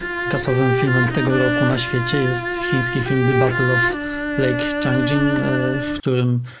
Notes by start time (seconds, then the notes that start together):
0.00 F4
0.44 G4
0.87 F4
1.10 D#4
1.30 D4
1.74 F4
3.05 G4
3.50 F4
3.92 D4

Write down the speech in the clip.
kasowym filmem tego roku na świecie jest chiński film The Battle of Lake Changjin, e, w którym